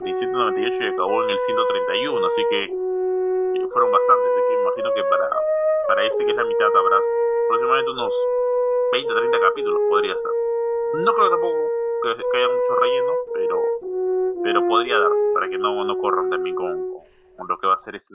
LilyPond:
\new Staff \with { instrumentName = "horn" } { \time 4/4 \tempo 4 = 113 fis'2 b'2 | ais'4 fis'2 b'4~ | b'4 cis''4 dis''4 cis''8 gis'8 | ais'2. b'4~ |
b'4 ais'4 gis'4 ais'4~ | ais'2. b'4~ | b'4 ais'4 fis'4 f'4 | gis'4 fis'2. | }